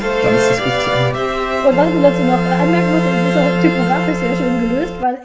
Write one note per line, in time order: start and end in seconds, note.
0.00 0.57 A3
0.00 0.57 A4
0.00 0.57 C5
0.00 1.12 F5
0.57 1.15 B3
0.57 1.69 G4
0.57 1.13 D5
1.13 1.70 C4
1.13 5.03 C5
1.13 1.69 E5
1.70 5.03 F3
1.70 5.03 A4
1.70 5.03 F5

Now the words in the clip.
dann ist das Buch zu Ende. Und was man dazu noch anmerken muss, es ist auch typografisch sehr schön gelöst, weil